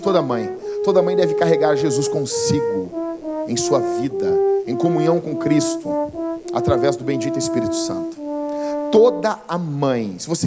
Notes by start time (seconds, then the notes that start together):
0.00 E4
0.29 F#4
0.61 G#4
2.30 A#4
2.91 E4
3.21 D#4
3.50 F4
4.09 G4
4.64 F4
5.25 E4
5.83 D4
6.13 E4
6.44 F4
7.00 E4
8.16 D4